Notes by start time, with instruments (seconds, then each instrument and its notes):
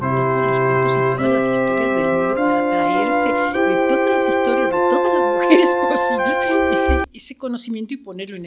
0.00 tuba C3, trombone E4, horn G4, trumpet C5
1.17 tuba C4, trombone G4, horn C5, trumpet E5
2.35 tuba D4, trombone F4, trumpet F5
2.94 horn B4
3.51 tuba E4, trombone G4, horn C5, trumpet G5
4.69 trombone F4, tuba F4, trumpet A5
6.18 trumpet G5
6.46 tuba E4, trombone G4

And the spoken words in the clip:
todos los cuentos y todas las historias del mundo para traerse de todas las historias de todas las mujeres posibles ese, ese conocimiento y ponerlo en